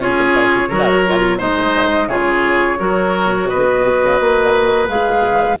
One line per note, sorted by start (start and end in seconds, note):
0.00 0.67 C#4
0.00 0.70 F4
0.00 0.68 G#4
0.00 1.38 C#5
0.68 1.40 F#3
0.68 1.05 F#4
0.68 1.38 A#4
1.06 1.39 F4
1.38 2.08 G#3
1.38 2.08 D#4
1.38 2.07 C5
1.38 2.09 D#5
2.08 2.78 C#3
2.08 2.77 F4
2.08 2.78 G#4
2.08 3.48 C#5
2.77 3.49 F#3
2.77 4.87 F#4
2.77 3.48 A#4
3.48 4.19 B3
3.48 5.56 B4
3.48 4.88 D#5
4.19 4.88 A#3
4.87 5.56 G#3
4.87 5.56 G#4
4.87 5.56 F5